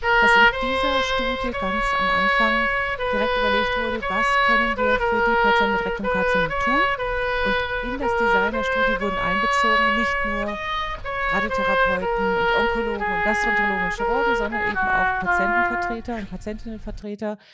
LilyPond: \new Staff \with { instrumentName = "oboe" } { \time 4/4 \tempo 4 = 120 ais'4 c''2 cis''4~ | cis''2 b'2 | cis''4. b'8 ais'2 | b'4 cis''4 b'2 |
ais'4 c''4 cis''2~ | cis''4 dis''4 cis''4 c''4 | ais'2 gis'2 | ais'4 gis'8 fis'4 f'4. | }